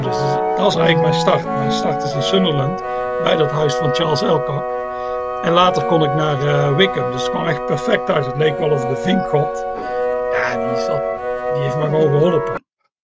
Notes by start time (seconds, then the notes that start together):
0.00 F#3 D#4 A4 F#5
0.72 E3 B3 B4 G#5
1.41 A3 C#4 C#5 F#5
2.10 A#3 F#4 E5
2.51 F#5
2.81 B3 B4 D#5
5.59 A#3 C#5 F#5
6.26 B3 B4 D#5
8.37 A#3 C#5 F#5
9.80 B3 B4 D#5
10.46 A#3 C#5 E5
11.17 B3 B4 D#5
11.85 F#3 A#4 C#5
12.23 E4